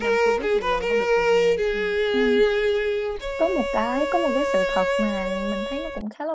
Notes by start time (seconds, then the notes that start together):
0.00 A#4
0.42 G#4
0.61 B4
0.81 A#4
1.57 G#4
3.20 C#5